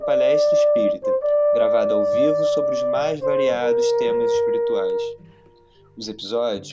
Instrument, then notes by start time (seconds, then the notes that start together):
horn
0.00 D5
1.02 C5
1.21 D5
3.20 C5
3.59 A#4